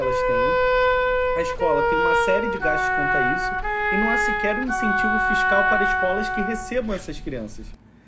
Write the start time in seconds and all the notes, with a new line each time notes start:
0.00 B4
1.58 A#4
2.60 F#4
3.62 G#4
4.67 F#4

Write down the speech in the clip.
elas tenham. A escola tem uma série de gastos quanto a isso e não há sequer um incentivo fiscal para escolas que recebam essas crianças.